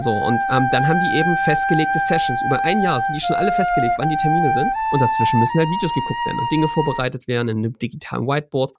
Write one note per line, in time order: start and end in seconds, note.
0.00 3.21 G5
3.21 3.97 F5
3.99 4.74 G5
4.74 5.49 A5
5.49 7.00 A#5